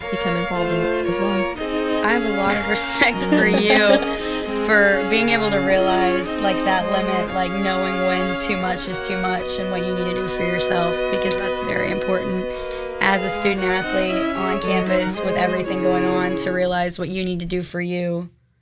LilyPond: <<
  \new Staff \with { instrumentName = "violin" } { \time 4/4 \tempo 4 = 115 f''2 cis''4 dis''4 | f''2 dis''2~ | dis''4 f''2 dis''8 cis''8 | dis''2 f''2~ |
f''4 fis''4 dis''2~ | dis''1~ | dis''4 f''4 fis''4 e''4 | dis''8 e''16 fis''16 dis''4 cis''2 | }
  \new Staff \with { instrumentName = "violin" } { \time 4/4 cis''4 c''4 ais'4 gis'4~ | gis'4 ais'2 gis'4~ | gis'1~ | gis'4 c''4 cis''2~ |
cis''2 b'2~ | b'1~ | b'2 cis''8 dis''4 cis''8~ | cis''8 c''16 ais'16 c''4 gis'2 | }
  \new Staff \with { instrumentName = "viola" } { \time 4/4 ais'4 f'2 dis'4 | cis'2. c'8 cis'8 | dis'8 c'8 cis'2 f'4 | dis'4 gis'2.~ |
gis'4 fis'2.~ | fis'1~ | fis'4 gis'4 fis'8 dis'8 e'8 gis'8 | a'8 dis'8 gis'8 fis'8 e'2 | }
  \new Staff \with { instrumentName = "cello" } { \time 4/4 ais4 a4 ais4 c'4 | cis'4 ais4 fis4 gis8 ais8 | c'8 gis8 cis'4 cis4 cis'4 | c'4 gis4 cis'2~ |
cis'8 b16 cis'16 ais4 b2~ | b1 | ais4. gis8 ais8 c'8 cis'4 | fis4 gis4 cis2 | }
>>